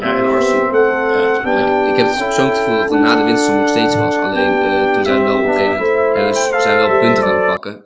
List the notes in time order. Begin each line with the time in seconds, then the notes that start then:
0.00 C4 G4 E5
0.35 B3
0.69 A3 A4 F#5
1.43 B3 D4 G4 G5
2.16 C#4 E4 A4
2.88 D4 F#5
4.33 B3 G4 G5
5.05 C4 E5
5.43 B3 D4
5.77 A3 E4 C5
6.13 F5
6.34 G5
6.52 A4 F5
6.87 G3 E5
7.22 F#3 D5